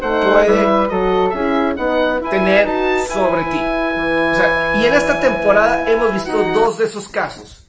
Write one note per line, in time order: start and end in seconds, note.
0.00 0.46 A3
0.00 0.44 D#4
0.00 0.44 C5
0.00 0.45 F#5
0.44 0.89 G3
0.44 0.88 E4
0.44 0.91 B4
0.44 0.88 E5
0.88 1.33 F#3
0.88 1.32 F#4
0.88 1.34 A4
0.88 1.29 D#5
1.29 1.76 C#4
1.29 1.76 E4
1.29 1.75 G#4
1.29 1.73 E5
1.75 2.21 B3
1.75 2.18 D#4
1.75 6.68 B4
1.75 2.20 F#5
2.18 2.62 E4
2.18 2.63 E4
2.18 2.66 G#5
2.63 3.07 D#4
2.63 3.07 F#4
2.63 3.09 A5
3.07 6.24 E4
3.07 3.95 E4
3.07 6.24 G#5
3.95 5.81 E3
5.83 6.26 E4
6.24 6.68 D#4
6.24 6.68 F#4
6.24 6.68 F#5